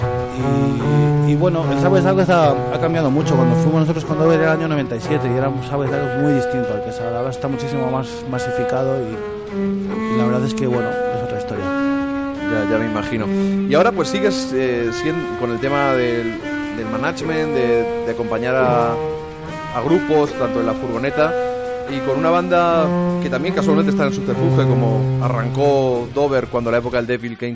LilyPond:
\new Staff \with { instrumentName = "double bass" } { \time 4/4 \tempo 4 = 74 b,8 cis8 d4 cis4 b,4 | e4 fis4~ fis16 b,4 b8.~ | b4~ b16 ais4 b4 gis8 g16~ | g16 a4 b4 cis'4 d'8.~ |
d'16 g4 c'4 f'4 e'8.~ | e'16 d'8 c'8 ais4.~ ais16 dis4 | dis'8 d'8 c'4 b4 c'4 | f4 g4 c2 | }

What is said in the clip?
Y, y bueno, el Sabbath Dogs ha, ha cambiado mucho. Cuando fuimos nosotros con Dover era el año 97 y era un Sabbath Dogs muy distinto al que es ahora. Está muchísimo más masificado y, y la verdad es que, bueno, es otra historia. Ya, ya me imagino. Y ahora pues sigues eh, sien- con el tema del, del management, de, de acompañar a, a grupos, tanto en la furgoneta, y con una banda que también casualmente está en subterfuge, como arrancó Dover cuando la época del Devil Came